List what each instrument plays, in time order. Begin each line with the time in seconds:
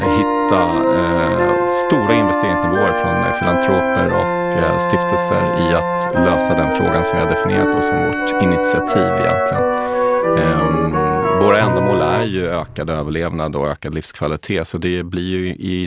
0.00 tuba D4, trombone F4, horn A#4, trumpet A#5
0.68 trombone C4, tuba E4, horn C5
1.34 trombone F4, tuba F4, trumpet A5
2.05 tuba D4, horn D5
2.73 tuba A#3, trumpet G5
3.40 tuba C4, trombone E4, horn C5
4.08 tuba F3, trombone F4, trumpet A5
6.13 tuba C4, trombone D#4, trumpet G5
6.66 horn A#4
6.81 tuba C#4, trombone E4, horn A4
7.49 tuba D4, trombone F#4, trumpet F#5
8.18 horn B4
8.87 tuba A#3, horn C#5, trumpet E5
9.54 tuba B3, horn B4, trumpet D5
9.91 trumpet C#5
10.21 tuba E3, trombone G4, trumpet D5
10.57 trombone C#4, horn A#4
10.72 horn G#4
10.90 tuba F#3, trombone F#4, horn A#4, trumpet C#5
11.23 trombone E4
11.59 tuba B2, trombone D#4, horn F#4, trumpet B4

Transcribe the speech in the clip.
hitta eh, stora investeringsnivåer från filantroper och eh, stiftelser i att lösa den frågan som vi har definierat då som vårt initiativ egentligen. Um, våra ändamål är ju ökad överlevnad och ökad livskvalitet, så det blir ju i